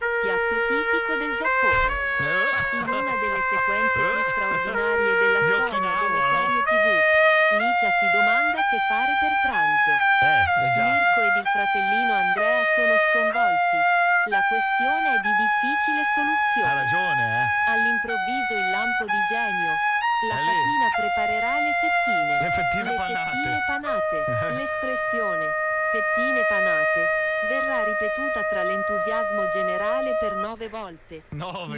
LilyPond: \new Staff \with { instrumentName = "trumpet" } { \time 4/4 \tempo 4 = 63 ais'4. c''8 cis''4 c''4~ | c''4 ais'4 cis''4 dis''4 | f''4 g''4 gis''8 g''8 f''4 | g''4 dis''4 f''4 g''4 |
gis''2. fis''4 | gis''4 ais''4 f''2 | fis''4 dis''2.~ | dis''1 | }